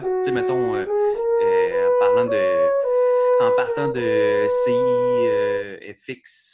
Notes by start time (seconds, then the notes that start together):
0.02 F#4
0.86 G#4
1.15 A#4
1.70 B4
2.26 C#5
2.83 B4
3.66 A#4
3.96 B4